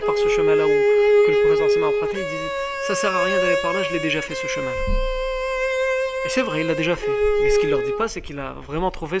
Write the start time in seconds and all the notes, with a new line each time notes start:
0.00 G#4
2.14 C#5
4.29 C5
7.00 G#4